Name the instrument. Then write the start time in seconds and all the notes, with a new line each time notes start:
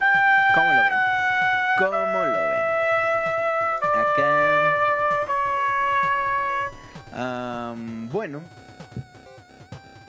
trumpet
0.00 G5
0.90 F#5
1.91 E5
3.80 D5
5.27 C#5